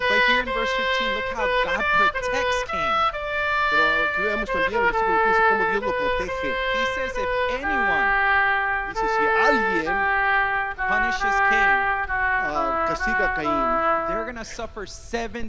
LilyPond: \new Staff \with { instrumentName = "oboe" } { \time 4/4 \tempo 4 = 134 b'4 c''2 b'8. c''16 | d''8. c''16 b'4 e''4 d''4~ | d''2 c''8 ais'8 a'4~ | a'4 b'4 c''2 |
b'4 g'2. | a'2 g'2 | fis'4 g'2 fis'4 | e'4 fis'4 e'2 | }